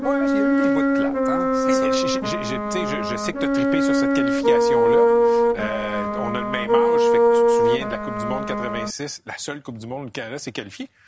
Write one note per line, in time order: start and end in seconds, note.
0.00 1.11 C#4
1.12 2.21 C4
2.21 3.32 G#3
3.32 4.42 C#4
4.42 5.54 A#3
5.57 6.67 G#3
6.67 7.78 A#3
7.79 8.90 G#3